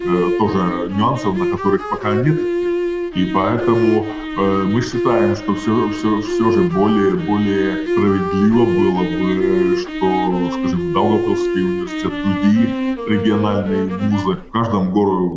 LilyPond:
\new Staff \with { instrumentName = "viola" } { \time 4/4 \tempo 4 = 134 f'4 dis'4 cis'8 dis'8 f'8 g'8 | gis'8 fis'8 f'2 dis'4 | f'4 dis'2 f'4 | dis'2 f'4 g'4 |
dis'4. f'8 g'4 f'4 | dis'4 f'4 dis'4 c'4 | f'2~ f'8 dis'8 d'4 | c'4 ais4. a8 ais16 c'16 d'8 | }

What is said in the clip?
э, тоже нюансов, на которых пока нет ответа. И поэтому э, мы считаем, что все, все, все же более, более справедливо было бы, что, скажем, Даугавпилский университет, другие региональные вузы. В каждом горо-